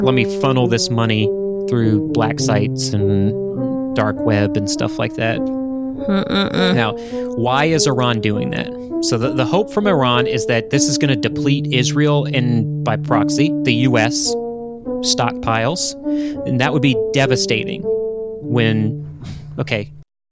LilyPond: \new Staff \with { instrumentName = "tuba" } { \time 4/4 \tempo 4 = 101 g4 fis4 g4 dis8 d8 | c4 g4 c'4 d'4 | dis'4 c'4 cis'4 ais4 | b4 gis4 b4 e'8 dis'8 |
cis'8 b8 a4 d'4 d4~ | d2 d'2 | ais4 b4 cis'4 d'8 cis'8 | b8 a8 g4 a4 d4 | }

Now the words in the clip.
let me funnel this money through black sites and mm, dark web and stuff like that. Mm-mm-mm. Now, why is Iran doing that? So the, the hope from Iran is that this is going to deplete Israel and by proxy the US stockpiles. And that would be devastating when okay,